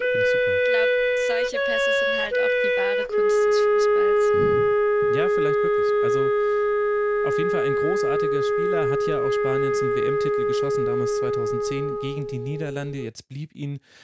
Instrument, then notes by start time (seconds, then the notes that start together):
clarinet
0.00 B4
1.53 C#5
2.30 B4
3.08 G#4